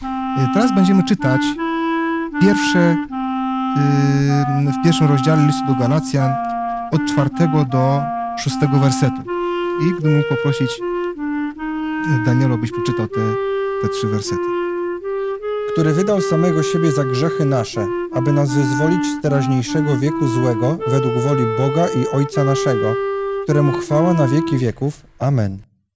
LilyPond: \new Staff \with { instrumentName = "clarinet" } { \time 4/4 \tempo 4 = 78 c'4. d'8 e'4 d'4 | c'4. b8 c'2 | ais4 d'8 c'8 ais4 c'4 | f'4 ais'4 f'8 d'8 dis'4~ |
dis'8 f'8 g'4. f'4 g'8 | gis'4 g'2 f'8 e'8 | d'4 c'8 d'8 e'4 a'4~ | a'4 g'4. f'8 e'4 | }